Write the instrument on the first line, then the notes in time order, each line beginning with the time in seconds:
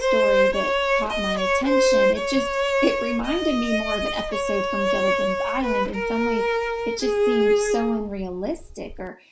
violin
0.00 C5
0.52 C#5
1.09 D#5
1.36 C#5
1.66 C5
2.15 C#5
3.24 D#5
4.31 C#5
5.62 B4
5.93 A#4
6.99 G#4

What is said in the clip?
story that caught my attention. It just it reminded me more of an episode from Gilligan's Island. In some ways, it just seemed so unrealistic or